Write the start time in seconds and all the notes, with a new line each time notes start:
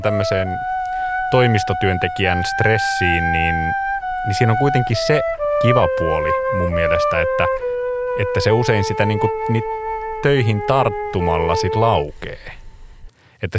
0.00 E5
0.44 F#5
2.21 G5
4.00 F#5
4.92 E5
5.38 D5
5.80 C5
6.70 D5
7.13 C5
7.59 B4
8.47 A4
10.31 G#4
11.17 A4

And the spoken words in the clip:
tämmöiseen toimistotyöntekijän stressiin, niin, niin siinä on kuitenkin se kiva puoli mun mielestä, että, että se usein sitä niin kuin, niin töihin tarttumalla sit laukee. Että